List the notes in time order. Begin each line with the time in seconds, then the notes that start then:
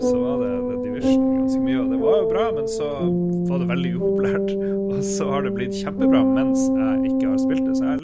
0.00 B3
1.02 C4
1.99 A3
2.99 F3
3.99 G3
5.98 C4